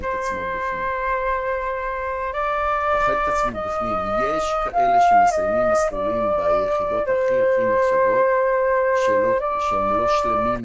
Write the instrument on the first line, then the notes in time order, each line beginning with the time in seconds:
flute
0.02 C5
2.33 D5
3.53 D#5
4.72 F5
5.31 D#5
5.91 D5
7.06 C5
9.40 D5